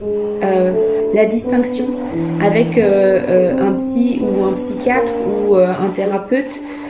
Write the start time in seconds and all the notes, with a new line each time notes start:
0.00 G#3
0.72 A3
1.44 B3
2.11 E3
2.79 B3
3.50 C4
4.20 B3
4.93 A#3